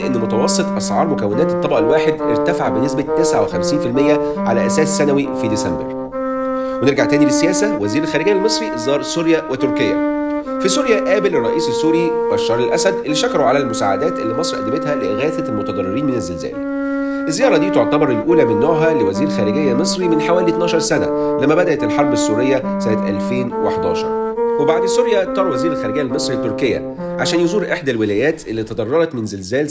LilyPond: \new Staff \with { instrumentName = "bassoon" } { \time 4/4 \tempo 4 = 69 g4. f8 dis8 d8 c8 dis8 | f8 d8 g4 c4 c'4 | d'4 dis'2 d'4 | c'4 ais2 c'4~ |
c'2. cis'4 | d'4 ais4 g4 a4 | d4 d'4 g4 a4 | ais4 c'4 c4 f4 | }